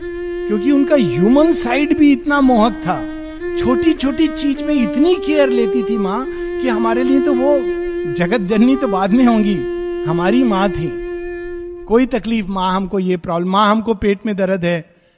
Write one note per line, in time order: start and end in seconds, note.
0.00 2.26 F4
2.27 3.40 D#4
3.40 3.96 F4
3.98 4.54 D#4
4.55 5.10 D4
5.10 6.22 G4
6.22 8.49 F4
8.49 9.06 G4
9.07 11.90 F4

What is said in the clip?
क्योंकि उनका ह्यूमन साइड भी इतना मोहक था। छोटी छोटी चीज़ में इतनी केयर लेती थी माँ कि हमारे लिए तो वो जगत जननी तो बाद में होंगी। हमारी माँ थी। कोई तकलीफ़, माँ हमको ये प्रॉब्लम, माँ हमको पेट में दर्द है।